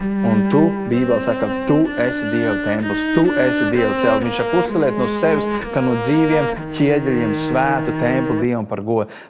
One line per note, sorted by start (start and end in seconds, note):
0.00 0.92 G3
0.92 1.85 C4
1.85 2.79 D4
2.82 3.26 D#4
3.26 3.72 D4
3.77 4.22 C4
4.22 4.68 A#3
4.68 5.62 G#3
5.62 6.56 A#3
6.56 8.44 D#3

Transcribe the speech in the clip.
Un tu, Bībelē, saka, tu esi Dieva templis, tu esi Dieva cēlus. Viņš saka, uzceliet no sevis, ka no dzīviem ķieģeļiem svētu templi Dievam par godu.